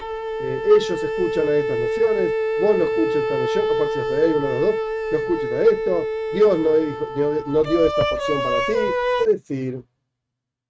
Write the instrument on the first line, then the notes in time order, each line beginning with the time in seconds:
violin
0.00 A4
7.64 D5
8.19 C#5
8.74 B4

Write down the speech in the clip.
Eh, ellos escuchan a estas naciones, vos no escuches esta nación, o Parsha Rey, una de las dos, no escuches a esto, Dios no, dijo, no dio esta porción para ti. Es decir,